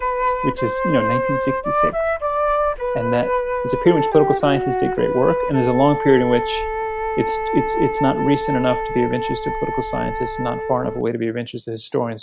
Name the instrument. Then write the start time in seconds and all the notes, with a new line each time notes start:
flute
0.00 B4
0.56 C5
1.63 D5
1.92 E5
2.20 D5
2.77 B4
3.85 A4
4.11 G4
4.40 F#4
4.96 B4
5.52 A4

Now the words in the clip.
which is you know 1966, and that there's a period in which political scientists did great work, and there's a long period in which it's it's it's not recent enough to be of interest to political scientists, not far enough away to be of interest to historians.